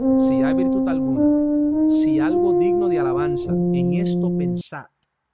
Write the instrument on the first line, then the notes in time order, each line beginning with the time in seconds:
tuba
0.00 C4
1.15 D4
1.71 D#4
2.29 F4
3.46 F3